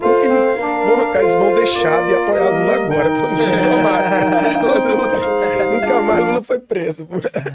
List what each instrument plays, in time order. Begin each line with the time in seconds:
0.00 tuba A3, saxophone F4, horn C5, trumpet F5
0.27 saxophone C4
0.56 tuba A#3, saxophone D4, horn A#4
1.14 tuba A3, saxophone F4, horn C5
1.74 tuba A#3, horn A#4, trumpet D5
2.33 tuba G3, saxophone A#3, trumpet D#5
2.90 tuba D#3, saxophone D#4, trumpet G5
3.50 tuba D#4
4.37 tuba D4
4.65 tuba C4, horn C5
4.94 tuba A#3
5.21 tuba G#3, trumpet F5
5.54 tuba G3
5.81 tuba G#3, saxophone D4, horn F4
6.11 tuba F3